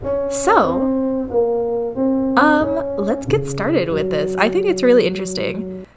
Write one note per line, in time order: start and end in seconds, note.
0.03 0.63 C#4
0.63 1.29 C4
1.30 1.95 A#3
1.95 2.61 C4
2.61 3.26 C#4
3.27 3.90 C#3
3.90 5.85 F#3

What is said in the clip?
So, um, let's get started with this. I think it's really interesting.